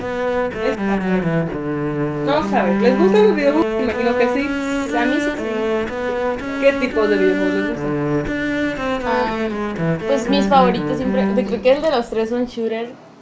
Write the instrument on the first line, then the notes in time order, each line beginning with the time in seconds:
cello
0.00 B3
0.54 A3
0.77 G3
1.01 F#3
1.22 E3
1.52 D3
2.40 G3
3.39 A3
3.92 B3
4.40 C#4
4.89 D4
5.37 A3
5.88 B3
6.40 C#4
6.91 D4
7.75 D3
8.27 D4
8.76 C4
9.01 B3
9.29 A3
9.50 G#3
9.78 E3
10.00 A3
10.27 G3
10.53 F#3
10.75 D3
11.03 G3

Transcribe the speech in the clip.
Es- Vamos a ver, ¿les gustan los videojuegos? Imagino que sí. A mí sí. Sí. ¿Qué tipos de videojuegos les gustan? Am, pues mis favoritos siempre, de, creo que el de los tres son shooter,